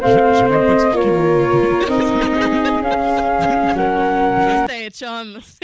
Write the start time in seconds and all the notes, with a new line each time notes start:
0.00 A3 C4 C5 F5
0.50 D#5
0.92 A#3 F4 A#4 C#5
1.87 C4 D#4 D#5
2.35 G#4
2.80 C#4 F5
3.72 F#3 A#4 F#5